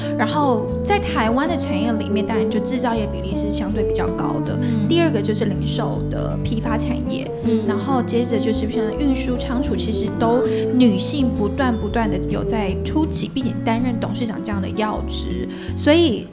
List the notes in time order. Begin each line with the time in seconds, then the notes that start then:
0.01 D4
0.42 B3
1.26 C#4
1.66 D4
2.08 G3
2.30 A3
2.48 B3
2.87 C#4
3.31 D4
3.73 A3
4.14 D3
6.63 D4
7.04 C4
7.25 A#3
7.43 A3
7.63 G3
7.88 F3
8.28 C4
8.72 A3
8.89 B3
9.09 C4
9.33 C#4
9.54 D4
9.74 F3
9.91 G3
10.12 E3
10.35 A3
10.75 B3
11.17 C4
11.60 F#3
12.01 D3
12.40 G3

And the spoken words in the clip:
然后在台湾的产业里面，当然就制造业比例是相对比较高的。第二个就是零售的批发产业，嗯，然后接着就是像运输仓储，其实都女性不断不断的有在出席，并且担任董事长这样的要职，所以。